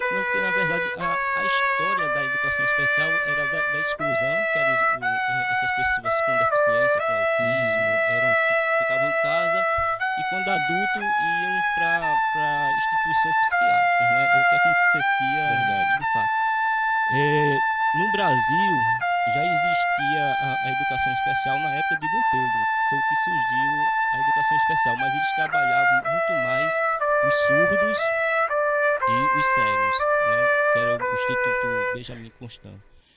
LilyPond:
\new Staff \with { instrumentName = "trumpet" } { \time 4/4 \tempo 4 = 60 b'4 cis''4 d''2 | e''4 fis''4 e''8 d''8 e''4~ | e''2 fis''4 gis''4 | a''4. f''4. g''4 |
a''2. f''4 | g''2 a''2~ | a''4 g''8 f''8 e''4 d''4 | e''8 d''8 c''4 d''4 b'4 | }